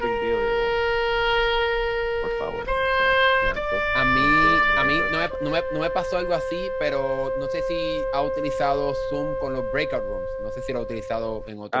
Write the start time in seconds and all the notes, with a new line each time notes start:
0.00 A#4
2.66 C5
3.55 D5
5.30 C5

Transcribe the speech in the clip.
big deal. Y como que, por favor, o sea. a mí, a mí no me, no, me, no me, pasó algo así, pero no sé si ha utilizado Zoom con los breakout rooms. No sé si lo ha utilizado en otro.